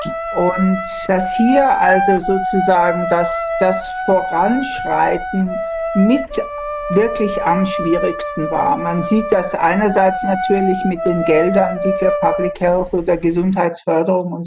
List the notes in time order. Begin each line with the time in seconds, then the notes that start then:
0.00 E5
1.11 F#5
1.64 G5
2.21 F#5
2.74 E5
3.80 F#5
5.45 E5
6.29 D5
9.56 E5
9.84 F#5
10.94 E5
11.75 D5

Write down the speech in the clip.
Und dass hier also sozusagen das, das Voranschreiten mit wirklich am schwierigsten war. Man sieht das einerseits natürlich mit den Geldern, die für Public Health oder Gesundheitsförderung und